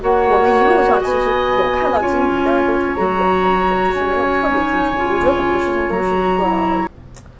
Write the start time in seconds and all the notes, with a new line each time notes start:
0.00 A#3 F#4 C#5 F#5
1.00 B3 D#5 G#5
1.99 C#4 F4 C#5
2.95 F#3 F#4 A#5
3.93 C#4 G#5
4.46 D#4
4.92 C#3 F4
5.90 F#3 F#4 A#5
6.41 E4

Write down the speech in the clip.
我们一路上其实有看到鲸鱼，但是都特别远的那种，就是没有特别近距离。我觉得很多事情都是一个，